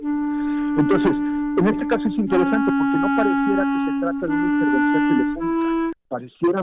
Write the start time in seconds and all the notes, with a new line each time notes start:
0.00 D4
2.26 C#4
4.25 D4
5.36 E4